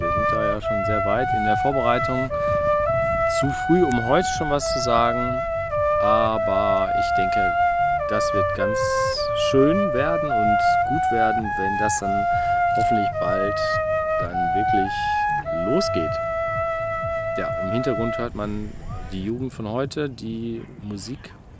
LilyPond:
\new Staff \with { instrumentName = "flute" } { \time 4/4 \tempo 4 = 105 d''4 e''4 fis''4 e''4 | d''4 e''4 fis''2 | e''2 d''4 e''4 | f''2 d''4 c''4 |
d''2 f''4 fis''4 | gis''4 f''2 dis''4~ | dis''4 fis''4 gis''4 e''4~ | e''1 | }